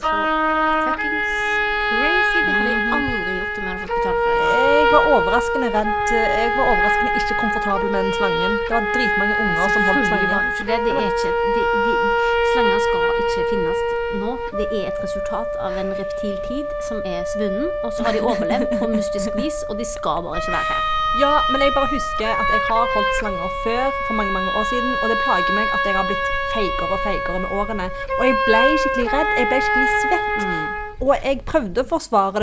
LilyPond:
\new Staff \with { instrumentName = "oboe" } { \time 4/4 \tempo 4 = 62 dis'4 gis'2. | ais'2 gis'2 | ais'4 gis'2 ais'4~ | ais'2. d''4~ |
d''1~ | d''4 dis''2 cis''8 c''8 | cis''1~ | cis''4 c''4 gis'2 | }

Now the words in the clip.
så fuckings crazy. Det hadde jeg Mhm. aldri gjort om jeg hadde fått betalt for det. Jeg var overraskende redd. Jeg var overraskende ikke komfortabel med den slangen. Det var dritmange Nei, unger som holdt selvfølgelig var slangen. det ikke det. det, er ikke, det de, slanger skal ikke finnes nå. Det er et resultat av en reptiltid som er svunnen. Og så har de overlevd på mystisk vis, og de skal bare ikke være her. Ja, men jeg bare husker at jeg har holdt slanger før, for mange mange år siden, og det plager meg at jeg har blitt feigere og feigere med årene. Og jeg ble skikkelig redd. Jeg ble skikkelig svett. Mm. Og jeg prøvde å forsvare